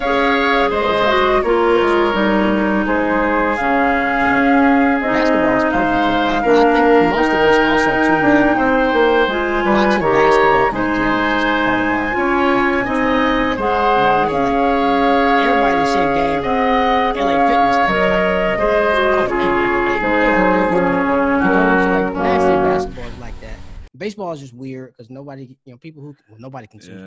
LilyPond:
<<
  \new Staff \with { instrumentName = "flute" } { \time 4/4 \tempo 4 = 84 f''4 dis''4 cis''2 | c''4 f''2 dis''4 | f''2 g''2~ | g''4 gis''4 ais''4 gis''4~ |
gis''2. fis''4 | f''2. fis''4 | f''4 dis''2 cis''4 | c''4 cis''4 ais'4 fis'4 | }
  \new Staff \with { instrumentName = "oboe" } { \time 4/4 cis''4 c''4 ais'2 | gis'1 | c''4 ais'2. | c''4. b'8 cis''4 c''4~ |
c''4 cis''4 dis''4 c''4 | cis''2. dis''4 | cis''2 c''4 gis'4~ | gis'2 fis'4 cis'4 | }
  \new Staff \with { instrumentName = "clarinet" } { \time 4/4 gis'4. fis'8 f'4 dis'4~ | dis'4 cis'2 dis'4~ | dis'4 d'4 dis'2~ | dis'4 f'4 g'4 dis'4~ |
dis'4 f'4 dis'4 gis'4~ | gis'1~ | gis'4 ais'4 gis'8 fis'8 f'4 | dis'4 cis'2 ais4 | }
  \new Staff \with { instrumentName = "bassoon" } { \time 4/4 cis'4 gis4 ais8 gis8 g4 | gis4 cis4 cis'4 c'4 | gis4 ais4 dis4 dis'8 d'8 | c'8 ais8 gis8 g8 dis4 gis4~ |
gis4 cis'4 c'4 gis4 | cis'2. c'4 | cis'4 fis4 gis4 cis4 | gis8 fis8 f8 cis8 fis4 fis,4 | }
>>